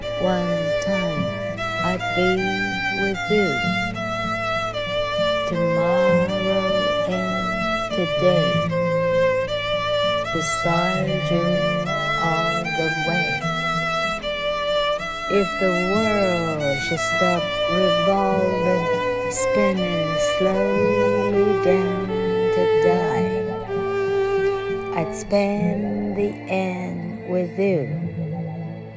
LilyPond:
\new Staff \with { instrumentName = "violin" } { \time 4/4 \tempo 4 = 76 d''2 e''8 f''8 g''4 | f''4 e''4 d''4 c''4 | d''4 e''4 d''4 c''4 | d''4 e''4 d''4 e''4 |
g''4 e''4 d''4 e''4~ | e''4 fis''8 e''8 d''4 b'4~ | b'8 c''8 d''4 b'4 g'4 | a'2 g'2 | }